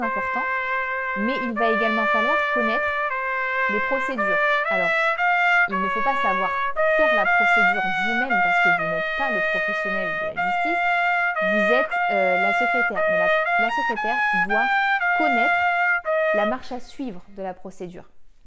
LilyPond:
\new Staff \with { instrumentName = "trumpet" } { \time 4/4 \tempo 4 = 116 c''2. d''4~ | d''2 c''2 | d''4 e''4 f''4 cis''4~ | cis''4 dis''4 f''4 fis''4 |
f''4 dis''2. | f''2 dis''4 f''4~ | f''4 dis''4 f''8 ais''8 gis''4 | g''4 f''2 dis''4 | }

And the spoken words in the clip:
important, mais il va également falloir connaître les procédures. Alors il ne faut pas savoir faire la procédure vous-même parce que vous n'êtes pas le professionnel de la justice, vous êtes euh, la secrétaire. Mais la, secrétaire doit connaître la marche à suivre de la procédure.